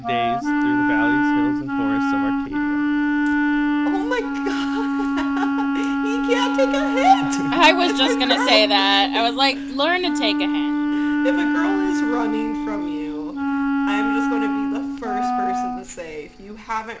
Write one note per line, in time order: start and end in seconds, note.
0.00 0.41 A#3
0.41 1.64 D4
1.64 2.47 C#4
2.49 4.16 D4
4.17 10.00 C#4
10.01 13.32 D4
13.32 14.99 C#4
15.00 15.83 B3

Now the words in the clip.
days through the valleys, hills, and forests of Arcadia. Oh my god. He can't take a hit. I was just gonna say that. I was like, learn to take a hint. If a girl is running from you, I'm just going to be the first person to say if you haven't